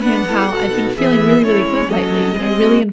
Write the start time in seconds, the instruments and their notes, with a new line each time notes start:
0.00 cello B3, viola D4, violin B4 F#5
0.27 viola E4, violin A4
0.39 violin G#4
0.48 cello B2, viola F#4, violin A4
0.70 viola D#4
0.95 cello E3, viola B3, violin G#4 E5
1.42 cello A3, viola C#4, violin E4 C#5
1.66 cello G#3
1.87 cello F#3, violin A4 D#5
2.36 cello G#3, viola C4, violin G#4
2.59 violin F#4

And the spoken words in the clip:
him how I'd been feeling really, really good lately, you know, really in